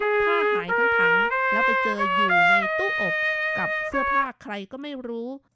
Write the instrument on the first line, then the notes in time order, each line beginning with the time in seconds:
trumpet
0.00 G#4
0.68 A#4
1.30 C5
1.97 C#5
2.29 F5
2.61 D#5
3.92 C#5